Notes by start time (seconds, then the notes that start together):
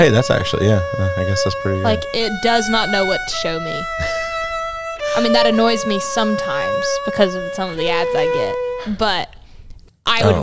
0.00 C#5
2.20 F#5
3.32 E5
4.99 D5
5.53 C#5
7.77 B4